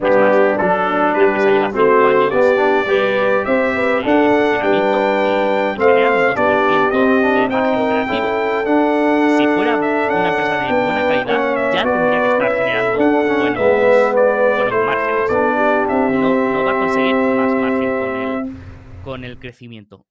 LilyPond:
<<
  \new Staff \with { instrumentName = "trumpet" } { \time 4/4 \tempo 4 = 104 g'4 a'4 b'4 c''4 | d''2 e''4 fis''4 | g''2 f''4 d''4 | dis''4 g''2 fis''4~ |
fis''4 e''8 fis''4 g''4 fis''8 | e''8 d''4 e''4 fis''4 e''8~ | e''8 d''4 c''4 d''4 e''8~ | e''1 | }
  \new Staff \with { instrumentName = "horn" } { \time 4/4 d'2 g'4 fis'4 | g'4 b'4 c''8 b'8 a'4 | b'2 c''4 g'4~ | g'4 c''8 ais'8 a'2~ |
a'2~ a'8 b'4 cis''8~ | cis''8 b'4. a'4. b'8~ | b'4. a'4. g'4~ | g'1 | }
  \new Staff \with { instrumentName = "trombone" } { \time 4/4 b4 d'2 c'4 | b8 d'8 g'2 d'4~ | d'2 c'4 d'4 | c'8 d'8 dis'4 e'4 d'4~ |
d'2.~ d'8 cis'8~ | cis'8 fis'4 e'4 d'8 cis'8 b8~ | b4. e'4 d'4. | c'1 | }
  \new Staff \with { instrumentName = "tuba" } { \time 4/4 g4 fis4 g4 a4 | b4 g4 c'4 d'4 | g2 a4 b4 | c'2 cis'4 d'4~ |
d'4. cis'4 b4 ais8~ | ais8 b4 cis'4 d'4 gis8~ | gis4. a4 b4 c'8~ | c'1 | }
>>